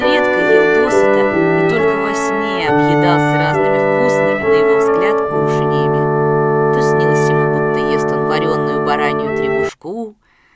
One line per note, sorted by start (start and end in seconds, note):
0.00 0.44 B3
0.00 1.75 D4
0.00 0.88 F#4
0.00 0.87 D5
0.45 0.89 A3
0.87 1.32 G3
0.87 1.32 B4
0.87 2.63 E5
1.32 1.76 E3
1.32 1.75 G4
1.75 2.65 A3
1.75 2.63 C#4
1.75 3.52 A4
2.63 3.51 D3
2.63 4.40 D4
2.63 3.53 F#5
3.51 4.39 G3
3.51 4.41 B4
3.51 4.85 E5
4.41 5.28 A3
4.41 5.27 C#4
4.41 5.29 A4
4.86 9.26 D5
5.27 9.69 D3
5.27 9.68 A3
5.27 9.26 F#4
9.26 9.69 G4
9.26 9.69 E5